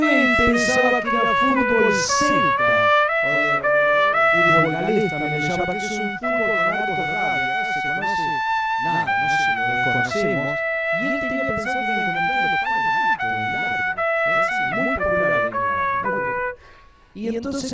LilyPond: \new Staff \with { instrumentName = "trumpet" } { \time 4/4 \tempo 4 = 116 e''4 dis''4 cis''4 b'4 | cis''4 d''4 e''4 d''4 | e''4 fis''2. | e''4 fis''2~ fis''8 a''8~ |
a''4. g''4 fis''4 e''8~ | e''2~ e''8 fis''4 g''8~ | g''8 a''4 fis''4. e''4 | fis''8 e''8 d''4 cis''4 b'4 | }